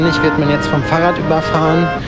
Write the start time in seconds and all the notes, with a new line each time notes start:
0.00 G#3 D4 F4 A#4
0.40 G3 D#4 A#4 D#5
0.80 G#3 G#4 C5
1.18 G3 A#4 D#5
1.39 G#3 G#4
1.61 A#3 C5 F5
1.80 G#3